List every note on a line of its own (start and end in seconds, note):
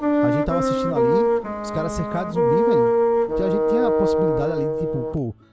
0.00 0.47 D4
0.47 0.93 C4
0.93 1.40 A#3
1.43 2.34 G#3
2.34 3.27 A#3
3.27 5.15 D#3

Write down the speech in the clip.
A gente tava assistindo ali, os caras cercados de zumbi, velho. A gente tinha a possibilidade ali de, tipo, pô,